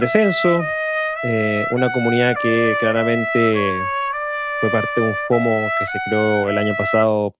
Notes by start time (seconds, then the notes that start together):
0.00 E5
0.59 D#5
1.15 E5
1.76 F#5
2.35 D5
2.94 E5
3.54 C#5
4.12 D5
5.31 E5
5.87 F#5
6.47 E5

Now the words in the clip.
descenso. Eh, una comunidad que claramente fue parte de un FOMO que se creó el año pasado